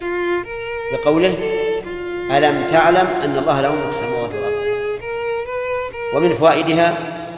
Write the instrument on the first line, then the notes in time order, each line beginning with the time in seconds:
violin
0.01 F4
0.44 A#4
1.37 A4
1.84 F4
3.62 A#4
4.31 G#4
5.00 A#4
5.45 B4
5.92 A#4